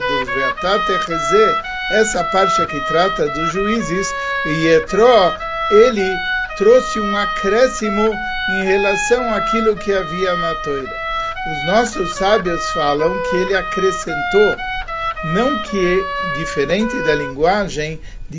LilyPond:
\new Staff \with { instrumentName = "oboe" } { \time 4/4 \tempo 4 = 111 b'8 cis''8 dis''4 e''4 fis''4 | e''4 dis''4 e''8 dis''8 cis''4~ | cis''4 dis''4 e''4 fis''4 | dis''2~ dis''8 e''8 fis''4 |
gis''4 e''4 dis''2 | e''4 fis''4 dis''8 cis''8 dis''4 | b'4 dis''4 f''4 fis''8 e''8 | dis''4 cis''2 b'4 | }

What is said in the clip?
do Veatate Rezé, essa parcha que trata dos juízes, e Etró, ele trouxe um acréscimo em relação àquilo que havia na Torá. Os nossos sábios falam que ele acrescentou não que diferente da linguagem de